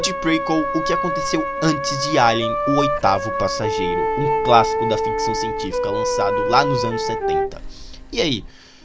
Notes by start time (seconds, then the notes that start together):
0.00 C#5
2.39 D5
3.02 C#5
3.61 A4
5.71 B4
6.90 A4
7.20 G4